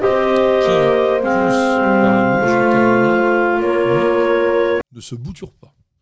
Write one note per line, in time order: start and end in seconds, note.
0.00 0.63 C4
0.00 1.20 G4
0.00 3.61 C5
0.00 1.20 D#5
0.63 1.23 A#3
1.22 1.82 G#3
1.22 2.41 C4
1.22 3.61 F5
1.82 2.41 G3
2.41 3.60 A3
2.41 4.81 F4
3.60 4.80 A#3
3.60 4.81 A#4
3.60 4.81 C#5